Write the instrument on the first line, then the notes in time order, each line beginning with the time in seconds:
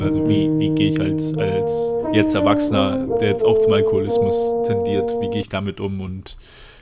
tuba
0.00 D#3
1.35 A#3
2.03 D#4
2.37 D4
2.72 C4
3.09 A#3
3.38 A3
4.07 A#3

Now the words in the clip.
Also wie, wie gehe ich als, als jetzt Erwachsener, der jetzt auch zum Alkoholismus tendiert, wie gehe ich damit um und